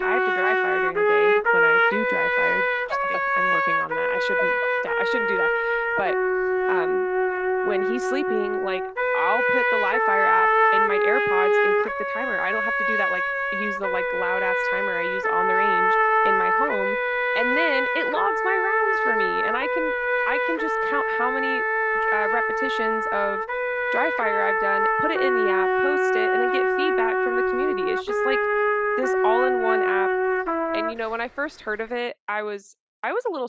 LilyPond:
\new Staff \with { instrumentName = "trumpet" } { \time 4/4 \tempo 4 = 62 fis'4 gis'8 ais'8 b'4 cis''4 | b'4 ais'4~ ais'16 fis'4.~ fis'16~ | fis'4~ fis'16 b'4 a'4 gis'8.~ | gis'16 cis''2 b'4. a'16~ |
a'4~ a'16 b'4. a'4~ a'16~ | a'16 b'4 a'2~ a'8.~ | a'16 b'8. a'4 fis'2~ | fis'4 gis'4 fis'4. e'8 | }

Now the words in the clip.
I have to dry fire during the day when I do dry fire. I'm working on that. I shouldn't I shouldn't do that. But um when he's sleeping, like I'll put the live fire app in my AirPods and click the timer. I don't have to do that like use the like loud ass timer I use on the range in my home and then it logs my rounds for me and i can i can just count how many uh, repetitions of dry fire i've done put it in the app post it and then get feedback from the community. It's just like this all in one app and you know when i first heard of it i was i was a little